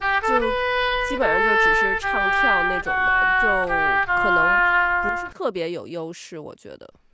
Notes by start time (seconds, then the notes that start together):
0.01 G4
0.22 A4
0.40 B4
1.21 A4
2.01 G4
2.85 F#4
3.68 G4
4.06 F4